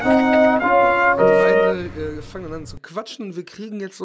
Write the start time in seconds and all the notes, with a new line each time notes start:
0.00 C4 D#4 D#5 F#5
0.59 C#4 F4 C#5 F5
1.17 F#3 A#4 D#5